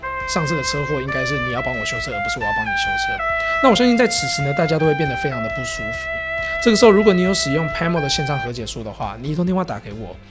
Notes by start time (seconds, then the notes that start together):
0.02 C5
1.07 D5
1.57 E5
2.11 F5
2.40 A5
2.65 G5
3.19 E5
3.72 F5
4.78 G5
5.31 E5
7.95 G5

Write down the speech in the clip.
上次的车祸应该是你要帮我修车，而不是我要帮你修车。”那我相信在此时呢，大家都会变得非常的不舒服。这个时候，如果你有使用 PAMO 的线上和解书的话，你一通电话打给我，